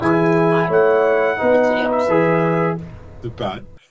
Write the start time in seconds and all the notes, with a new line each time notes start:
0.00 E3 E4 G#4 G#5
0.67 A3 C#5 F#5
1.37 B3 D#4 B4
1.91 E5
2.08 E3 G#4